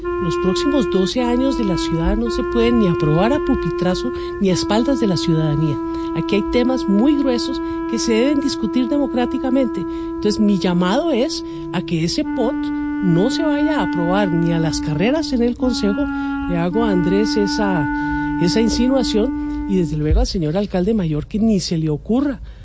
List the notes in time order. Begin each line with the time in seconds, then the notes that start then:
0.00 F4
1.13 E4
2.22 F4
4.46 E4
12.20 D4
15.58 C#4
16.68 D4